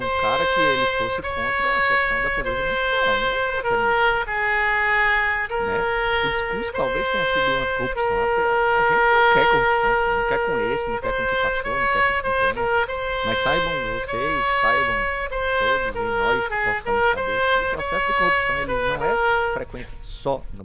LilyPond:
\new Staff \with { instrumentName = "oboe" } { \time 4/4 \tempo 4 = 98 c''2 cis''2 | c''2 ais'4 gis'4~ | gis'4 ais'2 c''4~ | c''4 ais'2.~ |
ais'2 c''4 cis''4 | c''8 ais'8 c''2 cis''4~ | cis''4 c''4 ais'4 gis'8 ais'8 | c''4 cis''4. b'8 ais'4 | }